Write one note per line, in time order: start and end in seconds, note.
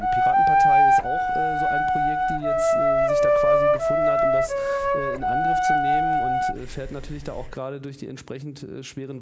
0.00 0.32 F#5
0.32 1.01 G5
1.02 2.40 F#5
2.41 3.08 E5
3.08 3.77 D5
3.78 4.47 E5
4.48 5.17 C#5
5.19 6.57 F#5